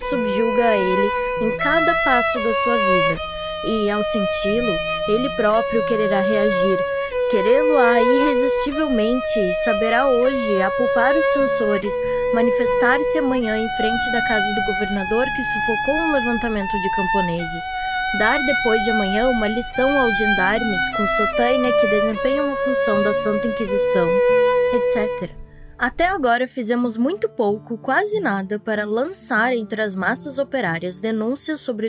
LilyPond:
\new Staff \with { instrumentName = "violin" } { \time 4/4 \tempo 4 = 76 b'2 e''4 cis''4 | dis''2. cis''4~ | cis''4 b'2 dis''4~ | dis''4 cis''2 b'4~ |
b'4 fis''2 gis''4~ | gis''4 a''4 fis''2~ | fis''4 g''4 fis''8 e''8 d''4 | cis''2 b'2 | }